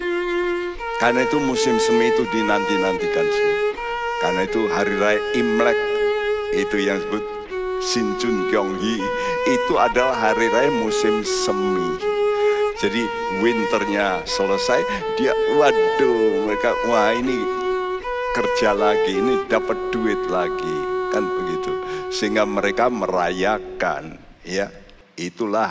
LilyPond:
\new Staff \with { instrumentName = "violin" } { \time 4/4 \tempo 4 = 80 f'4 ais'4 a'4 ais'4 | gis'4 ais'4 gis'2~ | gis'2 fis'2 | b'4 ais'16 b'16 ais'4 gis'8 fis'4 |
gis'4 ais'2 b'4 | a'2 b'4 fis'4 | b'4 a'8 g'8 fis'2~ | fis'1 | }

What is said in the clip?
Karena itu musim semi itu dinanti-nantikan. Karena itu hari raya Imlek itu yang disebut Sinjun Kyonghi itu adalah hari raya musim semi. Jadi winternya selesai, dia waduh mereka wah ini kerja lagi, ini dapat duit lagi kan begitu. Sehingga mereka merayakan ya Itulah